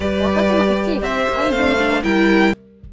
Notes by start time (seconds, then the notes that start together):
0.00 G3 G4 B4 D5
1.01 C4 C5 E5
1.29 A#3
1.51 A3 C4 F5
1.78 D4
2.03 G3 E4 A#4 G5